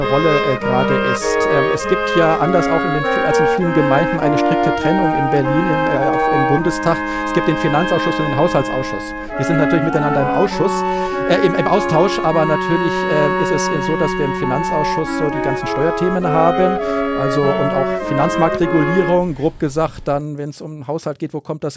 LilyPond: <<
  \new Staff \with { instrumentName = "flute" } { \time 4/4 \tempo 4 = 100 dis''1 | f''4 g''4 gis''4 f''4 | g''4 gis''4 g''4 gis''4~ | gis''2.~ gis''8 e''8~ |
e''8 fis''4 a''4 gis''4.~ | gis''8 ais''2.~ ais''8 | a''4 gis''2 fis''4 | e''8 dis''8 e''4 dis''4 cis''4 | }
  \new Staff \with { instrumentName = "oboe" } { \time 4/4 c''4 ais'8 c''8 cis''4 c''4 | cis''2 c''4 ais'4~ | ais'4 c''4 cis''4 c''4~ | c''2.~ c''8 gis'8~ |
gis'8 a'8 b'8 cis''2~ cis''8~ | cis''1~ | cis''2. dis''4 | cis''2 c''4 gis'4 | }
  \new Staff \with { instrumentName = "clarinet" } { \time 4/4 gis'4 ais'4 gis'8 g'8 gis'4~ | gis'4 ais'4 dis'4 f'4 | dis'1~ | dis'2.~ dis'8 cis'8~ |
cis'4. fis'2 f'8~ | f'8 fis'2.~ fis'8~ | fis'4 e'8 fis'8 gis'4 a'8 gis'8~ | gis'4 a'8 fis'8 dis'8 e'16 fis'16 f'4 | }
  \new Staff \with { instrumentName = "bassoon" } { \time 4/4 gis4 g4 dis4 gis4 | cis'4 c'8 ais8 c'4 d'4 | dis'4 c'4 dis4 gis4~ | gis2.~ gis8 cis'8~ |
cis'8 a8 gis8 fis4 cis'4 cis8~ | cis8 fis2.~ fis8~ | fis4 cis'8 dis'8 e'4 c'4 | cis'4 fis4 gis4 cis4 | }
>>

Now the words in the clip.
Rolle äh, gerade ist. Ähm, es gibt ja anders auch in den als in vielen Gemeinden eine strikte Trennung in Berlin im, äh, im Bundestag. Es gibt den Finanzausschuss und den Haushaltsausschuss. Wir sind natürlich miteinander im Ausschuss, äh, im, im Austausch, aber natürlich äh, ist es so, dass wir im Finanzausschuss so die ganzen Steuerthemen haben, also und auch Finanzmarktregulierung, grob gesagt, dann, wenn es um Haushalt geht, wo kommt das